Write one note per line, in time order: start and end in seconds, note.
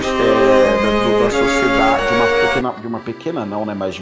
0.00 0.65 C4
0.00 0.65 G4
0.00 1.32 C5
0.00 1.30 D#5
0.65 1.30 G#3
0.65 1.95 G#4
1.30 1.96 C#4
1.30 2.61 C#5
1.30 1.97 F5
1.96 2.61 A#3
1.96 2.61 A#4
1.96 2.61 F#5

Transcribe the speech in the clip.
é, da, do, da sociedade, de uma pequena, de uma pequena não, né, mas de